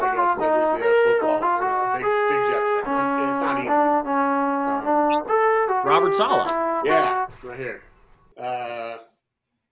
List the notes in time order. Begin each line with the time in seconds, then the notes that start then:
0.00 F#4
0.16 F4
0.39 D#4
0.80 A#4
1.21 D#4
1.41 F4
1.60 F#4
2.02 G#4
2.85 C#4
3.67 D4
4.04 C#4
4.83 D4
5.28 A4
5.68 F#4
5.85 G4
6.29 F#4
6.45 E4
6.88 F#4